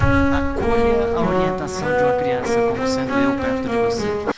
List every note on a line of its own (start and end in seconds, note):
0.00 0.57 C#4
0.61 1.22 A#3
1.22 1.81 F#3
1.81 2.42 B3
2.45 2.76 A#3
2.77 3.07 C4
3.09 3.38 C#4
3.38 3.67 C4
3.67 3.98 A#3
3.98 4.29 G#3